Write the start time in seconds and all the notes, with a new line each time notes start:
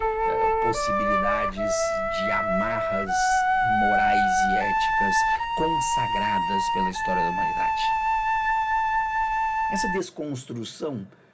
0.00 A4
0.73 D5
1.56 E5
3.06 F#5
4.60 A5
5.37 A#5
6.93 A5